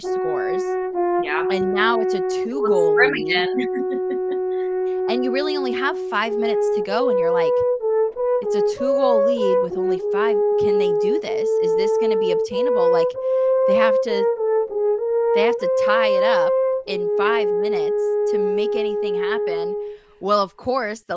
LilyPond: \new Staff \with { instrumentName = "horn" } { \time 4/4 \tempo 4 = 96 fis'4. f'8 fis'2 | gis'4 fis'2.~ | fis'2 gis'4 b'4~ | b'8 a'8 b'8 gis'8 cis''4 b'8 fis'8 |
gis'2 a'2 | b'4 c''4. ais'8 a'8 gis'8 | ais'4 c''2 gis'4~ | gis'1 | }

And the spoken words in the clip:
scores Yeah. and now it's a two Let's goal lead. And you really only have 5 minutes to go and you're like it's a two goal lead with only 5 can they do this? Is this going to be obtainable? Like they have to they have to tie it up in 5 minutes to make anything happen. Well, of course, the